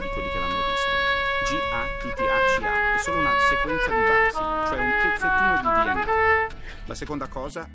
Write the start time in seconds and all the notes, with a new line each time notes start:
0.00 C#5
2.17 C5
2.61 G#4
3.04 C#5
3.67 B4
3.89 A4
4.33 D#4
4.76 G#4
5.19 F#4
5.63 E4
5.84 F#4
5.94 G#4
6.06 A4